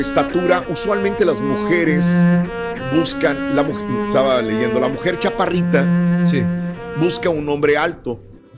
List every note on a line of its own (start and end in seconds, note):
0.00 0.31 C#4
0.32 0.62 C4
0.62 1.22 A#3
1.22 1.83 G#3
1.87 2.45 F3
2.45 2.76 A#3
2.78 3.09 C4
3.09 3.70 C#4
3.70 4.31 G#3
4.32 4.93 A3
4.93 5.53 A#3
5.53 6.74 F3
6.74 7.35 A#3